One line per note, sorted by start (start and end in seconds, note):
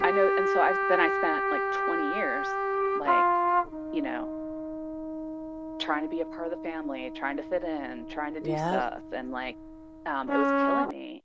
0.00 3.02 G4
3.06 3.65 F4
3.65 10.27 D#4
10.27 10.88 C#4